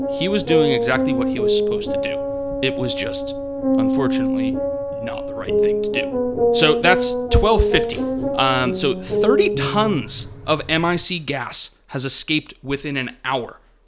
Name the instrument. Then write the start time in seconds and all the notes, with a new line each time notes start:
tuba
0.00 C#4
0.47 A#3
0.92 C4
1.36 G#3
1.85 C#4
3.62 C4
4.53 C#4
5.47 G#3
5.92 C#4
6.11 B3
6.37 A#3
6.83 B3
7.28 A#3
7.49 G#3
7.70 A#3
7.97 C4
8.21 C#4
8.63 F#3
9.09 G#3
9.54 C#3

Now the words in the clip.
He was doing exactly what he was supposed to do. It was just, unfortunately, not the right thing to do. So that's 1250. Um, so 30 tons of MIC gas has escaped within an hour.